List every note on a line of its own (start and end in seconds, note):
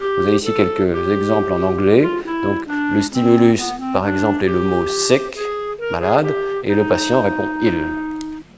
0.00 0.42 G4
0.42 0.87 A4
0.91 2.00 G4
2.00 2.22 F4
2.24 2.65 E4
2.65 3.10 D4
3.11 3.55 C4
3.56 3.78 B3
3.78 4.00 C4
4.01 4.44 D4
4.44 5.33 G4
5.33 5.78 G#4
5.78 5.98 A#4
5.98 6.20 G#4
6.21 6.65 G4
6.65 8.42 D#4